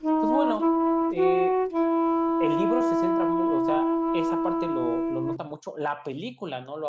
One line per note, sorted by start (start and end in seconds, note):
0.00 0.57 D#4
0.57 1.13 E4
1.13 1.67 F#4
1.67 5.35 E4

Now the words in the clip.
pues bueno, eh, el libro se centra, o sea, esa parte lo, nota mucho, la película no lo